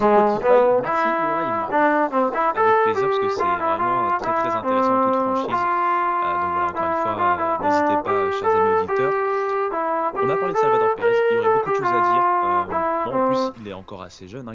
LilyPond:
\new Staff \with { instrumentName = "trombone" } { \time 4/4 \tempo 4 = 142 gis4 b4 e'2 | d'4 c'8 e'8 a'4 g'4 | f'8 e'8 f'4 e'4 c'4~ | c'4 f'2. |
e'4 f'8 e'8 d'4 g'4 | a'4 g'2 e'4 | g'4 a'4 ais'4 a'8 g'8 | f'2 e'4 c'4 | }